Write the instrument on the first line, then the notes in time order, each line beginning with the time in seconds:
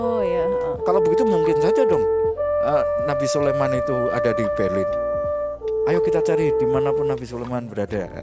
horn
0.00 B4
0.78 A4
2.36 D5
5.61 A4